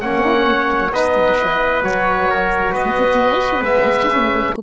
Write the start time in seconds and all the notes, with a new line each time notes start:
0.00 A#3 C#4 C#5 F#5
0.91 B3 D#4 B4 D#5
1.40 E4
1.82 F#3 F#4 C#5
2.30 A#4
2.72 B3 B4 D#5
3.61 G#3 B3 E5
4.11 C#4